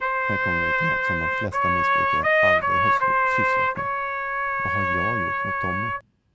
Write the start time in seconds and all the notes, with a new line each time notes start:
0.00 C5
1.51 C#5
2.22 D#5
2.61 C#5
3.00 C5
3.76 C#5